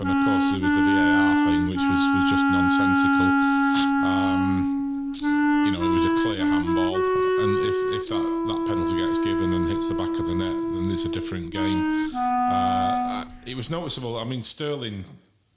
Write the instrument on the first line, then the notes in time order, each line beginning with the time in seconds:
clarinet
0.00 C#4
0.58 D4
1.71 C#4
5.19 D4
5.76 E4
6.35 D4
6.63 E4
6.90 F#4
8.06 E4
11.52 D#4
12.10 B3